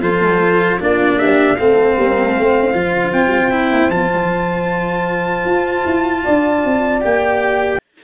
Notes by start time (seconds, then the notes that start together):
0.00 F3 F4 A4 C5
0.79 A#3 D4 F4 D5
1.18 G4 E5
1.55 A3 C4 A4 F5
1.96 G3 A#4
2.37 A3 C5
2.73 F3 F4
3.12 C4 G5
3.51 E4
3.89 F3 F4 A5
5.44 F4
5.85 E4
6.23 D4 D5
6.64 C4
7.01 A#3 G4 G5